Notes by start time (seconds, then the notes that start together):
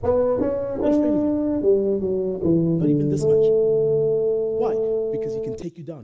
0.03 B3
0.40 C#4
0.82 D4
1.61 G3
2.00 F#3
2.43 E3
2.80 D3
3.19 A3